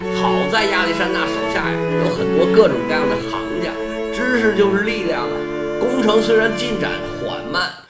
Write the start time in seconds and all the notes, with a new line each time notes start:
0.00 F#3 F#4 A4 C#5
0.52 G#3 E4 B4 E5
1.06 A3 C#5
1.34 A4
1.62 E3 G#4 B4
1.87 D4
2.15 F#3 C#4 F#4 A4
2.65 G#3 B3 E4 B4
3.20 A3 C#5
4.28 A2
4.82 D3 F4 D5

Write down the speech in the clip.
好在亚历山大手下呀，有很多各种各样的行家，知识就是力量啊。工程虽然进展缓慢，